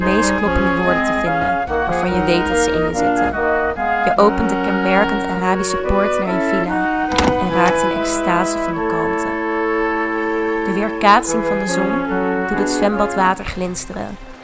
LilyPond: <<
  \new Staff \with { instrumentName = "flute" } { \time 4/4 \tempo 4 = 144 c''4 cis''4 dis''4 f''4 | fis''2 f''8 dis''8 f''4 | dis''4 f''4 fis''2~ | fis''4 cis''4 d''4 e''4 |
fis''2 gis''4 e''4~ | e''4 cis''2.~ | cis''2. b'4 | cis''4 a'4 gis'2 | }
  \new Staff \with { instrumentName = "oboe" } { \time 4/4 gis'1 | fis'8 gis'8 ais'2~ ais'8 gis'8 | fis'4 gis'4 ais'2~ | ais'2 b'4 a'4 |
fis'4 b'2.~ | b'4 a'2.~ | a'2. gis'4~ | gis'4 fis'2 f'4 | }
  \new Staff \with { instrumentName = "clarinet" } { \time 4/4 dis'4 cis'4 c'4 cis'4 | ais4 dis'2 d'4 | ais4 b4 cis'2~ | cis'4 fis'2 e'4 |
dis'2 e'2~ | e'1~ | e'1 | cis'2 d'4 cis'8 b8 | }
  \new Staff \with { instrumentName = "bassoon" } { \time 4/4 gis8 g8 f4 gis4 cis4 | dis8 f8 fis8 gis8 ais4 ais,4 | dis4 gis4 fis2~ | fis2 b4 cis'4 |
dis'4 b4 e4 gis4~ | gis4 a2.~ | a2. e4 | f4 fis4 b,4 cis4 | }
>>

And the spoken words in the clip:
meest kloppende woorden te vinden waarvan je weet dat ze in je zitten. Je opent de kenmerkend Arabische poort naar je villa en raakt in extase van de kalmte. De weerkaatsing van de zon doet het zwembadwater glinsteren